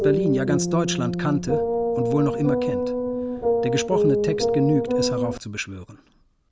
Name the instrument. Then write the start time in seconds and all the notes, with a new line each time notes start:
tuba
0.00 G3
0.46 F3
1.49 A#3
2.44 B3
3.42 A#3
3.89 G#3
4.39 A#3
4.87 B3